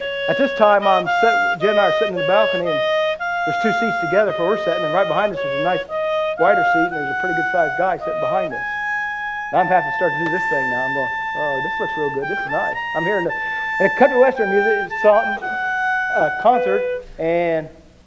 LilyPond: \new Staff \with { instrumentName = "clarinet" } { \time 4/4 \tempo 4 = 113 cis''4. dis''8 f''4 dis''4 | cis''4 dis''4 f''2 | dis''2 cis''4 dis''4 | f''4 fis''2 dis''4 |
gis''2 a''2~ | a''2. g''8 a''8 | ais''4 a''2 g''4 | a''8 g''8 fis''2 b'4 | }